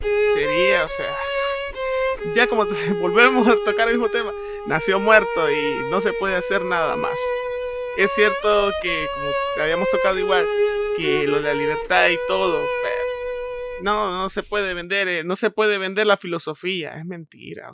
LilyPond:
\new Staff \with { instrumentName = "violin" } { \time 4/4 \tempo 4 = 139 gis'4 c''4 cis''2 | c''4 gis'2.~ | gis'2. ais'4~ | ais'2~ ais'8 b'4.~ |
b'2~ b'8 cis''4 dis''8~ | dis''8 cis''2 c''4 gis'8~ | gis'4. fis'8 gis'8 ais'4 b'8~ | b'1 | }